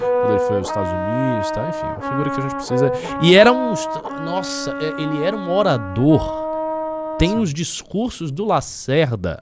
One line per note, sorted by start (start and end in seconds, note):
0.00 0.63 B3
0.68 1.99 D#4
1.99 2.67 C#4
2.68 3.02 B3
3.07 3.35 C#4
3.35 4.02 D#4
4.07 6.08 C#4
6.08 7.43 D#4